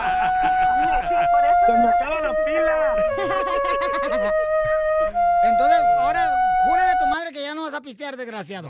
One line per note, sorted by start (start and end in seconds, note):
0.00 1.02 F#5
1.03 2.05 F5
2.07 3.08 D#5
3.08 4.07 C#5
4.07 5.09 D#5
5.12 6.12 F5
6.12 7.14 F#5